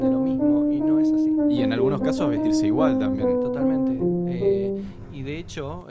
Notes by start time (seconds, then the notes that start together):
0.00 C4
0.39 D4
0.79 D#4
1.37 D4
1.56 C4
1.76 G3
2.00 C4
2.18 D4
2.36 D#4
2.77 C4
3.20 B3
3.58 C4
3.99 F3
4.40 G3